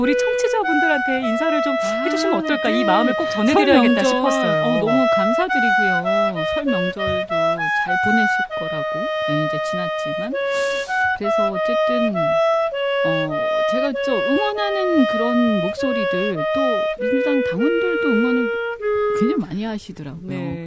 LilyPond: \new Staff \with { instrumentName = "clarinet" } { \time 4/4 \tempo 4 = 99 b'4 fis''4 e''2 | dis''2 cis''4 dis''4 | e''4 fis''4 e''8 dis''8 cis''8 dis''8 | e''8 gis''8 fis''4 dis''2~ |
dis''4 cis''4 fis''8 e''8 dis''4 | e''4 cis''4 dis''4 cis''4 | dis''2 cis''4 dis''4 | b'4 ais'2 gis'4 | }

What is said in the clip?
우리 청취자분들한테 인사를 좀 아, 해주시면 어떨까 이 마음을 꼭 전해드려야겠다 싶었어요. 어, 너무 감 감사드리고요. 설 명절도 잘 보내실 거라고. 네, 이제 지났지만. 그래서 어쨌든 어, 제가 저 응원하는 그런 목소리들 또 민주당 당원들도 응원을 굉장히 많이 하시더라고요. 네.